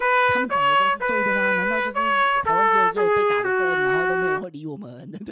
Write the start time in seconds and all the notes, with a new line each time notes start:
0.00 B4
0.50 C#5
1.00 B4
1.94 C#5
2.45 A4
2.96 G#4
3.44 F#4